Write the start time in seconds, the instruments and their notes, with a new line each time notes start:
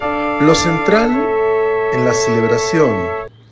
0.00 tuba D4, saxophone A4, flute D5, trumpet F5
1.08 tuba A3, flute C#5, trumpet E5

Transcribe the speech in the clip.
Lo central en la celebración